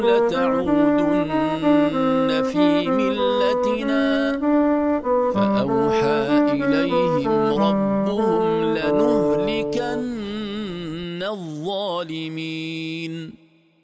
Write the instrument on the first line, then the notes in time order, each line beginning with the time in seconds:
bassoon
0.00 A#3
0.32 C4
0.64 D4
1.27 D#4
1.61 D4
1.91 C4
2.53 D4
2.84 C4
3.15 B3
3.78 C#4
4.40 D4
5.02 B3
5.33 G3
5.66 A3
6.26 D4
6.58 C#4
6.88 B3
7.23 A3
7.55 G3
8.15 A3
8.80 D3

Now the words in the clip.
لتعودن في ملتنا. فأوحى إليهم ربهم لنهلكن الظالمين.